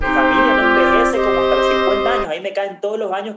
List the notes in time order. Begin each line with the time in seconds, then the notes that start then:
0.01 C4 D#4 G4 C5
0.57 F4 D5
1.13 G4 C5 D#5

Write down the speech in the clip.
Mi familia no envejece como hasta los 50 años, ahí me caen todos los años